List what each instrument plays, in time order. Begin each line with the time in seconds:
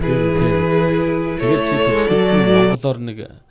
0.00 cello E3, viola E4, violin G#4 B4
1.39 cello A3, violin A4 C#5
1.89 cello G#3
2.07 cello F#3, viola F#4, violin D5